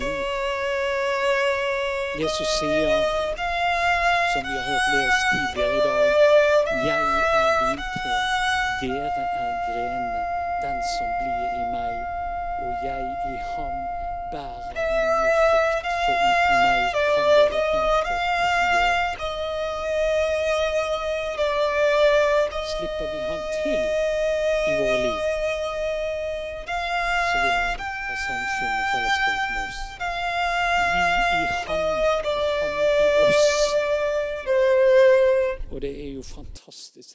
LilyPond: \new Staff \with { instrumentName = "violin" } { \time 4/4 \tempo 4 = 54 cis''2 dis''4 f''4 | fis''4 d''4 e''4 fis''4 | f''1~ | f''4~ f''16 e''4 f''4 d''8 dis''16~ |
dis''16 f''4 dis''2 d''8.~ | d''16 dis''2.~ dis''8. | f''4 g''2 f''4~ | f''8 dis''8 d''2 c''4 | }